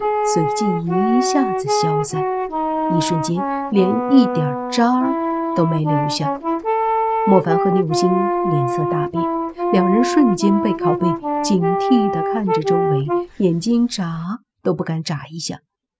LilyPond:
\new Staff \with { instrumentName = "saxophone" } { \time 4/4 \tempo 4 = 145 gis'2 fis'2 | gis'4 fis'4 dis'2 | cis'4 b2. | e'2 d'4 cis'8 e'8 |
a'2 g'4 f'4~ | f'2 e'4 f'4~ | f'4 e'4 f'8 e'8 d'4 | g'2 a'8 g'4 f'8 | }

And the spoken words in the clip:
随即一下子消散，一瞬间连一点渣儿。都没留下。莫凡和宁武星脸色大变，两人瞬间背靠背，警惕地看着周围，眼睛眨都不敢眨一下。